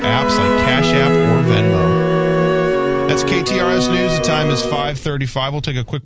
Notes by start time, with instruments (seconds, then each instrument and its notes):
0.00 cello G#3, viola B3, violin B4 E5
0.73 cello E3, violin G#4
1.45 viola A#3, violin F#4 C#5
2.71 cello C#3
3.44 cello B2, viola B3, violin D#5
4.17 viola A#3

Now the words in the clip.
apps like Cash App or Venmo. That's KTRS News. The time is 535. We'll take a quick